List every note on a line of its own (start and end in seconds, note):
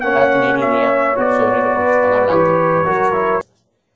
0.00 1.14 A#3
0.00 1.15 C#4
0.00 1.74 C#5
0.00 0.57 F#5
0.60 1.17 E5
1.15 2.28 B3
1.15 2.28 F#4
1.15 2.29 D5
1.74 2.86 B4
2.28 2.85 E3
2.28 2.84 G4
2.28 3.41 C#5
2.84 3.41 F#3
2.84 3.12 F#4
2.84 3.41 A#4
3.12 3.41 E4